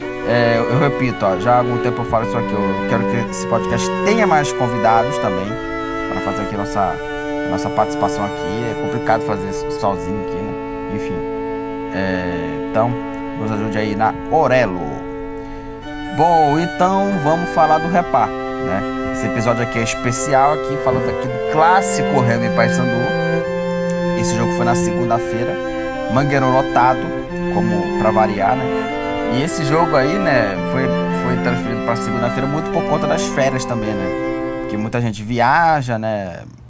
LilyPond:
<<
  \new Staff \with { instrumentName = "violin" } { \time 4/4 \tempo 4 = 55 b'4 fis'4 b'4 cis''4 | d''4 e''4 fis''2~ | fis''4 e''2.~ | e''2~ e''8 fis''4 g''8~ |
g''8 e''2. f''8~ | f''8 g''4 a''4. g''4~ | g''4 a''4 f''4 e''4 | d''8 e''16 f''16 e''4 d''8 c''4. | }
  \new Staff \with { instrumentName = "violin" } { \time 4/4 fis'2 b'4 ais'4 | b'4 a'2.~ | a'1~ | a'2.~ a'8 g'8~ |
g'2~ g'8 c''4.~ | c''1~ | c''2 a'4 g'4 | a'4 g'2. | }
  \new Staff \with { instrumentName = "viola" } { \time 4/4 d'4 cis'4 d'4 fis'4~ | fis'4 e'4 d'2~ | d'4 cis'2.~ | cis'2~ cis'8 d'4.~ |
d'8 c'2 g'4 a'8~ | a'8 g'4. f'4. e'16 d'16 | e'4 f'4 c'8 d'8 e'8 d'8 | c'2 b4 e'4 | }
  \new Staff \with { instrumentName = "cello" } { \time 4/4 b4 a4 g4 fis4 | b4 cis'4 d'4 d4~ | d4 a2.~ | a2~ a8 d'4 b8~ |
b8 c'2~ c'8 b8 a8 | g8 f8 e8 f4. c'4 | c4 f8 g8 a8 b8 c'4 | f4 g2 c4 | }
>>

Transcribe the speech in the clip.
É, eu repito, ó, já há algum tempo eu falo isso aqui, eu quero que esse podcast tenha mais convidados também para fazer aqui nossa, a nossa participação aqui. É complicado fazer sozinho aqui, né? Enfim. É, então, nos ajude aí na Orelo. Bom, então vamos falar do Repar, né? Esse episódio aqui é especial aqui, falando aqui do clássico Remy Paysandu. Esse jogo foi na segunda-feira, Mangueirão lotado, como para variar, né? E esse jogo aí, né, foi, foi transferido para segunda-feira muito por conta das férias também, né? Porque muita gente viaja, né,